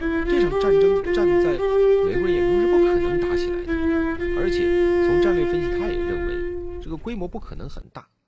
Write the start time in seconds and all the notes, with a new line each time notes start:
0.00 E4
0.26 F4
0.50 G4
1.05 F4
1.58 G4
2.10 F4
3.66 E4
4.18 F4